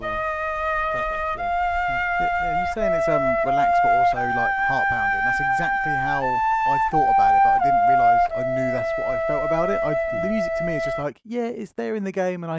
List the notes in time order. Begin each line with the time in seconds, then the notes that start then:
0.01 D#5
1.37 F5
2.77 E5
3.45 F5
4.14 G5
6.20 A5
6.91 G5
7.59 F5
8.29 E5